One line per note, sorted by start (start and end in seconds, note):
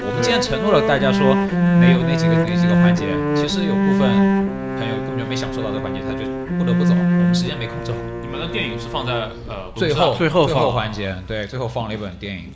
0.00 0.46 B3
0.46 0.96 A3
0.99 1.49 G3
1.50 1.99 F3
1.99 2.47 E3
2.47 2.97 F3
2.98 3.48 D3
3.49 4.46 G3
4.46 6.46 C3
6.48 7.45 F3
7.45 9.45 A#2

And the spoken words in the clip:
我们对既然承诺了大家说哪有哪几个哪几个环节，其实有部分朋友根本就没享受到这个环节，他就不得不走。我们时间没控制好，你们的电影是放在呃最后最后最后环节，对，最后放了一本电影。